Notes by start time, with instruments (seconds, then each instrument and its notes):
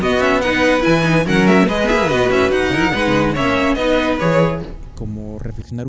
0.00 viola B3, cello B3, violin F#4 D#5
0.20 viola C#4, violin E5
0.41 viola D#4, violin B4 F#5
0.80 cello E3, viola E4, violin G#5
1.02 viola D#4
1.25 cello F#3, viola C#4, violin A#4 F#5
1.47 violin E5
1.66 cello G#3, viola G#4, violin B4 D#5
1.88 cello A#3, violin E5
2.09 cello B3, viola F#4, violin D#5
2.29 cello C#4, violin E5
2.50 cello D#4, violin F#5
2.72 viola E4, violin A#4
2.91 cello G#3, viola D#4, violin B4
3.33 cello A#3, viola C#4, violin C#5 E5
3.74 cello B3, viola D#4, violin B4 D#5
4.19 cello E3, viola G#4, violin C#5